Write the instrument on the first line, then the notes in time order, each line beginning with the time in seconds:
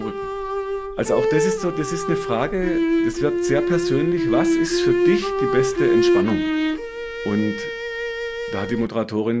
viola
0.00 G4
1.05 A4
1.57 G4
2.62 E4
3.15 F4
4.16 E4
4.69 F4
5.21 G4
5.76 F4
6.24 D#4
6.77 A#4